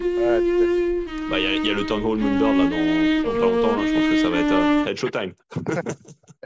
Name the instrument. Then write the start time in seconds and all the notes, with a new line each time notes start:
viola
0.00 F4
1.06 D#4
2.20 C#4
2.71 D#4
3.24 A#3
3.77 D#4
4.32 D4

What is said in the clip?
Ouais. tout à fait. Bah, il y a, y a, le Town Hall Moonbird là dans, dans pas longtemps là. Je pense que ça va être, euh, ça va être showtime.